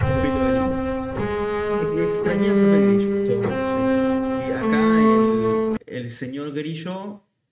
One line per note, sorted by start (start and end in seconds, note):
0.01 1.16 C4
1.17 2.29 G#3
2.29 3.44 G3
3.49 4.62 C4
4.62 5.77 A3